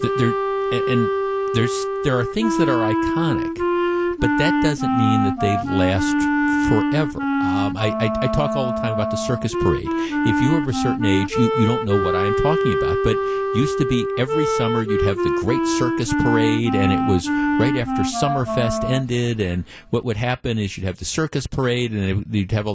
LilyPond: \new Staff \with { instrumentName = "clarinet" } { \time 4/4 \tempo 4 = 101 g'1 | e'2 f'4 d'4 | c'4 ais8 cis'8 d'2 | cis'4 a2. |
f'8 e'8 d'4 c'8 d'8 a'4 | g'1 | a'4 g'8 f'8 e'4 d'4 | c'4 d'4 c'8 ais8 a4 | }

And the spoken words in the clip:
There and- and there's there are things that are iconic, but that doesn't mean that they last forever. Um, I, I I talk all the time about the circus parade. If you are of a certain age, you you don't know what I am talking about. But used to be every summer you'd have the great circus parade, and it was right after Summerfest ended. And what would happen is you'd have the circus parade, and it, you'd have all